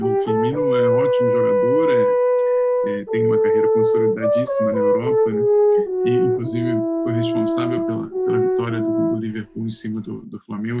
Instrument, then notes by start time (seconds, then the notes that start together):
horn
0.00 G4
0.25 A4
0.54 B4
3.07 A4
4.20 D5
4.46 C#5
4.73 B4
5.02 A4
5.30 G#4
5.85 F#4
6.43 E4
8.11 F#4
8.68 E4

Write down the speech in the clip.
O Firmino é ótimo jogador, é, é, tem uma carreira consolidadíssima na Europa, né? e inclusive foi responsável pela, pela vitória do, do Liverpool em cima do, do Flamengo,